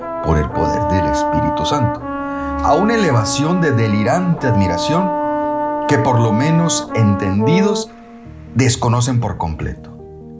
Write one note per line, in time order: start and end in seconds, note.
0.00 0.50 E4
0.51 1.99 D4
1.99 4.37 C#4
4.40 6.87 D4
6.87 7.36 C#4
7.36 7.86 A3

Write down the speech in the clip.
por el poder del Espíritu Santo, a una elevación de delirante admiración que por lo menos entendidos desconocen por completo.